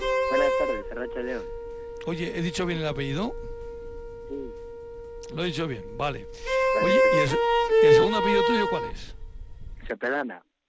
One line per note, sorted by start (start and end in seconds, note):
0.00 0.81 C5
0.81 6.46 A#4
6.46 7.27 C5
7.29 7.69 A#4
7.69 8.08 A4
8.08 8.89 A#4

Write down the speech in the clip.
Buenas tardes, Arracha León. Oye, ¿he dicho bien el apellido? Sí, Lo he dicho bien, vale. Oye, ¿y el, y el segundo apellido tuyo cuál es? Sepelana.